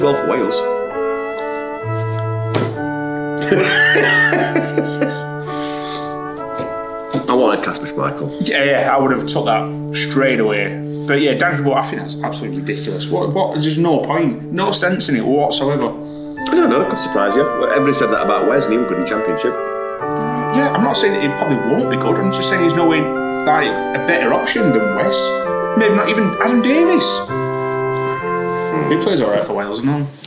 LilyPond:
<<
  \new Staff \with { instrumentName = "trumpet" } { \time 4/4 \tempo 4 = 66 e''2. fis''4~ | fis''2 d''4 e''4 | fis''1~ | fis''1~ |
fis''2 a''4 d''4 | e''2 d''4 b'4 | e''4. f''8 g''4 f''8 e''8 | d''2 c''2 | }
  \new Staff \with { instrumentName = "horn" } { \time 4/4 b'4 a'2.~ | a'1~ | a'1~ | a'1~ |
a'2. d''4~ | d''4 cis''4 a'4 g'4~ | g'2. c''4~ | c''4 b'4 g'4 a'4 | }
  \new Staff \with { instrumentName = "trombone" } { \time 4/4 e'8 b8 cis'8 d'8 e'4 d'4~ | d'2 fis'4 e'4 | d'1~ | d'1~ |
d'2~ d'8 e'8 f'4 | ais'4 a'8 g'8 fis'4 d'4 | c'2 d'4 c'4 | a'4 g'8 f'8 e'4 f'4 | }
  \new Staff \with { instrumentName = "tuba" } { \time 4/4 gis4 a4 a,4 d4~ | d2 d'4 cis'4 | d'2 d2~ | d1~ |
d4 d'4 c'4 ais8 a8 | g4 a4 d4 g4 | c4 c'4 b4 a8 g8 | f4 g4 c4 f4 | }
>>